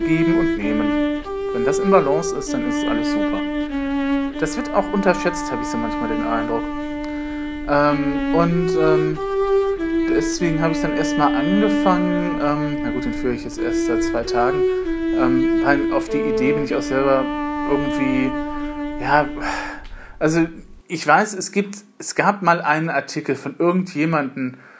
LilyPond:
\new Staff \with { instrumentName = "viola" } { \time 4/4 \tempo 4 = 97 e'4 d'4 g'2 | d'2 cis'4 d'4~ | d'1~ | d'8. cis'4 fis'4 g'4 e'16~ |
e'8. d'2.~ d'16~ | d'2 e'4 fis'4 | e'2 a4 d'4~ | d'1 | }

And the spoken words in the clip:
Geben und nehmen. Wenn das im Balance ist, dann ist alles super. Das wird auch unterschätzt, habe ich so manchmal den Eindruck. Ähm, und ähm, deswegen habe ich dann erstmal angefangen, ähm, na gut, den führe ich jetzt erst seit zwei Tagen, ähm, weil auf die Idee bin ich auch selber irgendwie ja, also ich weiß, es gibt, es gab mal einen Artikel von irgendjemandem,